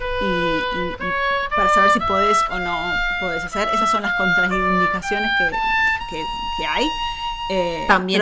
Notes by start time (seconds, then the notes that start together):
0.00 B4
0.99 C#5
1.50 D5
1.99 E5
2.49 F5
3.52 E5
4.02 F5
4.49 D5
5.02 G5
5.52 A5
5.99 A#5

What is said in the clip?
y para saber si podés o no podés hacer. Esas son las contraindicaciones que, que- que hay. Eh, También